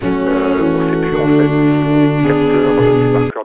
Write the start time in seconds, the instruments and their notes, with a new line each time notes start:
0.01 tuba F#3, viola A3, violin C#4 F#4
0.57 tuba E3
1.10 tuba D3, violin D4
2.21 tuba C#3, viola B3, violin G#4
2.78 tuba B2